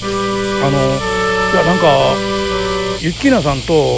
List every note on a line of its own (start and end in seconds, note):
0.00 1.01 G3
0.00 0.98 G4
0.00 0.99 B4
0.00 3.00 D5
0.98 2.01 F#3
0.98 1.98 A4
1.98 2.48 G3
1.98 2.99 G4
1.98 2.98 B4
2.48 2.98 F#3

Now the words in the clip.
あのいやなんかユッキーナさんと